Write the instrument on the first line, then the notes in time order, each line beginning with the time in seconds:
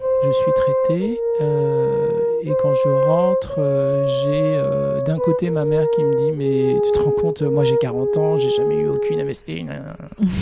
horn
0.00 C5
0.99 A#4
2.46 C5
3.46 C#5
5.16 B4
5.44 A#4
6.36 G#4
7.39 A#4
7.88 G#4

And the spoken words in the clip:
Je suis traité. euh, et quand je rentre, euh, j'ai euh, d'un côté ma mère qui me dit Mais tu te rends compte, moi j'ai 40 ans, j'ai jamais eu aucune nan.